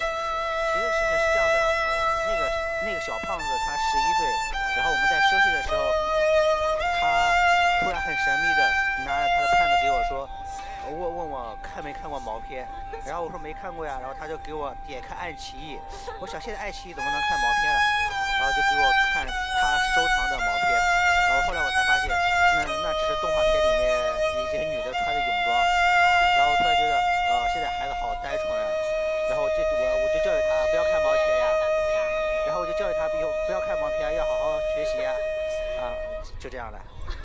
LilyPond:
\new Staff \with { instrumentName = "violin" } { \time 4/4 \tempo 4 = 53 e''2. a''4 | g''4 dis''4 f''4 g''4 | f''4 g''2.~ | g''2. gis''4 |
g''4 fis''4 f''4 fis''8 f''8 | dis''2 f''2~ | f''4 dis''2.~ | dis''1 | }